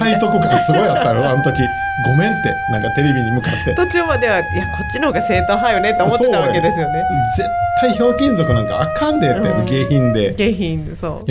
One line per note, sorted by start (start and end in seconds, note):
0.00 1.13 F5
1.13 3.38 G5
3.38 5.08 G#5
5.09 6.23 F5
6.26 6.79 G#5
6.79 7.36 F#5
7.37 7.94 F5
7.94 9.07 D#5
9.08 9.35 F5
9.35 9.64 D#5
9.64 9.91 C#5
9.91 10.19 D#5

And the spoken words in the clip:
背徳感すごいあったよ あの時ごめんってなんかテレビに向かって。途中まではいやこっちの方が正統派よねって思ってたわけですよね。そうや絶対ひょうきん族なんかあかんでって、うん。下品で。下品そう。